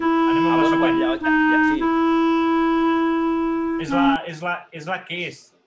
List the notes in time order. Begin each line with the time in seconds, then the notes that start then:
0.00 E4
1.20 D#4
1.77 E4
3.86 C#4